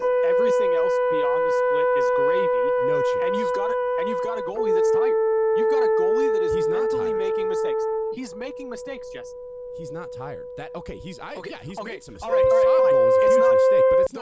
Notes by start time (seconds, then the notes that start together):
0.00 B4
4.55 A4
8.18 B4
12.27 C5